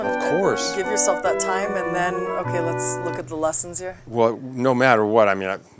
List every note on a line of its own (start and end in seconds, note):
0.00 0.40 B3
0.00 0.41 D4
0.00 0.41 B4
0.00 0.42 G5
0.40 0.80 A#3
0.40 0.82 C#4
0.40 0.81 C#5
0.40 1.23 F#5
0.83 1.24 B3
0.83 1.23 D4
0.83 1.23 D5
1.23 1.65 G3
1.23 1.62 E4
1.23 1.43 B4
1.23 1.61 E5
1.43 1.62 A#4
1.61 1.83 F#3
1.61 2.22 F#4
1.61 2.03 B4
1.61 2.02 D5
1.83 2.03 E3
2.03 2.43 F#3
2.03 2.42 A#4
2.03 2.44 C#5
2.26 2.42 E4
2.42 3.24 B2
2.42 3.22 D4
2.42 3.22 F#4
2.42 3.24 B4